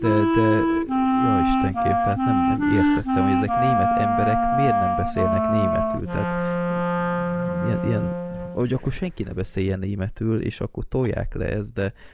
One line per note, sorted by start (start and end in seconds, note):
0.00 0.86 E4
0.86 1.72 C4
1.73 2.15 A#3
2.15 2.57 C4
2.57 3.00 D4
3.04 3.45 C4
3.45 5.13 A#3
5.13 5.99 A3
6.04 8.61 F3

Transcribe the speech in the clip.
De, de, ja Istenkém, tehát nem, nem értettem, hogy ezek német emberek miért nem beszélnek németül, tehát ilyen, ilyen hogy akkor senki ne beszéljen németül, és akkor tolják le ezt, de,